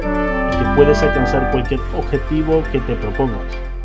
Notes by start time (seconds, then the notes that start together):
0.00 F#3 D4 A4 D5
0.28 C4
0.57 G3 G4
0.83 A3
1.13 G2 B3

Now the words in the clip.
Y que puedes alcanzar cualquier objetivo que te propongas